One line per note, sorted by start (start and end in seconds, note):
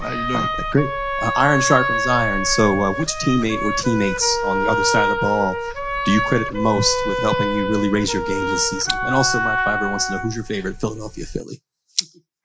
0.00 0.75 D#5
0.75 3.06 C#5
3.06 3.44 D#5
3.48 3.83 C#5
3.83 4.20 B4
4.20 5.74 A#4
5.74 6.51 C#5
6.53 8.07 B4
8.07 8.84 A#4
8.85 10.39 F#4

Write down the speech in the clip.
How you doing? Hi, great. Uh, iron sharpens iron. So, uh, which teammate or teammates on the other side of the ball do you credit the most with helping you really raise your game this season? And also, my fiver wants to know who's your favorite Philadelphia Philly.